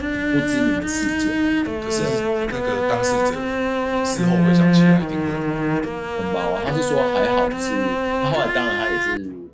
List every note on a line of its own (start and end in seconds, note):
0.00 0.82 D4
0.82 1.65 D#4
1.65 2.48 A3
2.50 3.33 B3
3.33 4.17 C4
4.17 5.00 F3
5.00 5.83 D#3
5.83 6.66 A#3
6.69 7.51 B3
7.51 8.34 C4
8.35 9.17 F4